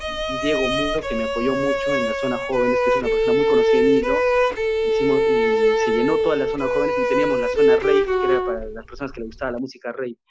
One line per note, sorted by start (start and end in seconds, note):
0.00 1.01 D#5
1.01 2.52 C#5
2.52 3.02 B4
3.03 4.02 A4
4.02 4.53 B4
4.55 6.57 A4
6.58 7.55 B4
7.55 7.80 A4
7.82 8.07 G4
8.07 8.57 F#4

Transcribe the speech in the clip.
Diego Mundo, que me apoyó mucho en la zona jóvenes, que es una persona muy conocida en Hilo, hicimos, y se llenó toda la zona jóvenes y teníamos la zona rave, que era para las personas que les gustaba la música rave.